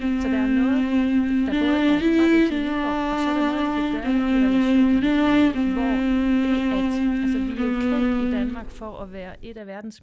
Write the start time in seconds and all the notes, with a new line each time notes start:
0.00 C4
1.51 D4
2.01 E4
2.49 D4
4.04 C4
5.02 D4
5.54 C4
7.57 B3